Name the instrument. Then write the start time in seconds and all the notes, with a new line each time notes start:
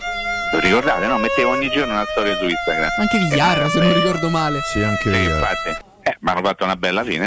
violin
0.00 F5
0.81 C#5
1.64 D#5
2.50 F5
3.30 D5
4.12 E5